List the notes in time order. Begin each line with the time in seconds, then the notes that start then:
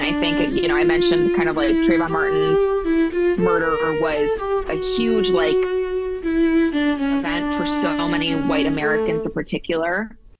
0.00 D4
0.51 F4
1.55 E4
2.08 G4
2.84 E4
3.12 F4
3.38 A4
3.61 A#4
4.15 A4
4.38 G4
4.67 F#4
6.23 E4
6.72 D4
6.97 C#4
7.24 D4
8.25 C#4
8.79 A3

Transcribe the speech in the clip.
I think you know I mentioned kind of like Trayvon Martin's murder was a huge like event for so many white Americans in particular.